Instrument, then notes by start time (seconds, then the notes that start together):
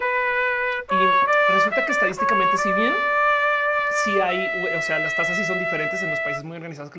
trumpet
0.00 B4
0.88 C#5
1.26 D5
1.71 E5
1.88 D5
2.17 C#5
2.57 D5
4.28 E5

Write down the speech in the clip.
Y resulta que estadísticamente, si bien si hay, o sea, las tasas sí son diferentes en los países muy organizados que